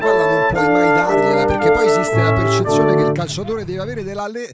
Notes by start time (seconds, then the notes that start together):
0.00 A3 E4 C#5 A5
0.52 D4 A4 F5
1.04 G3 A#4 E5
1.33 F5
1.48 G5
1.59 A3 A4 F5
1.85 E5
2.12 A2 C#4
2.39 G4
2.63 D3 A3 F#4 D5